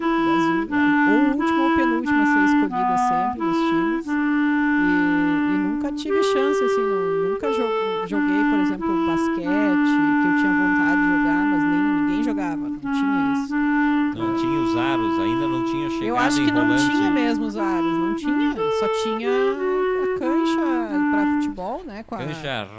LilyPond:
\new Staff \with { instrumentName = "clarinet" } { \time 4/4 \tempo 4 = 89 e'4 d'4 e'4 d'4 | b4 e'4 d'2~ | d'4 g'2 a'4 | d'4 e'4 d'2~ |
d'2. cis'4 | d'4 e'2. | d'2 e'4 d'8 a'8~ | a'8 g'8 fis'4 e'4 d'4 | }